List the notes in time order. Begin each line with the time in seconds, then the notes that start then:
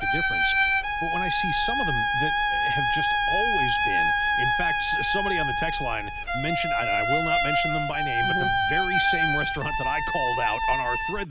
0.00 G5
0.83 G#5
6.27 F5
7.92 G5
9.60 A5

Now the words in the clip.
the difference. But when I see some of them that have just always been, in fact, somebody on the text line mentioned, and I will not mention them by name, but the very same restaurant that I called out on our thread